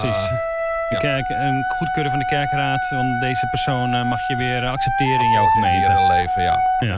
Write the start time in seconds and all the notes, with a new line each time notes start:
0.00 E5
1.17 F#5
4.75 G5
5.04 A5
5.64 G5
6.23 F#5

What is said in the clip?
precies. Ja. kerk, een goedkeuren van de kerkraad, want deze persoon eh, mag je weer eh, accepteren in jouw gemeente. In een leven, ja. Ja.